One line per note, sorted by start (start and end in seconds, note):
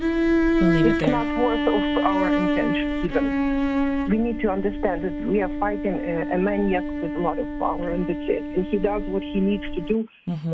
0.00 1.02 E4
1.05 3.08 D4
3.10 4.09 C#4
4.09 9.94 D4